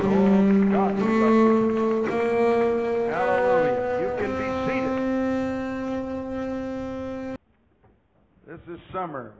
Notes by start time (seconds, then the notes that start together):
0.00 G3
1.01 A3
2.09 A#3
3.13 B3
4.21 C4